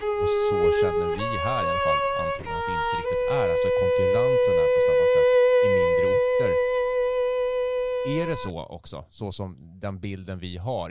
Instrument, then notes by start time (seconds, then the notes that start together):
violin
0.00 G#4
1.18 C#5
2.45 A#4
3.04 B4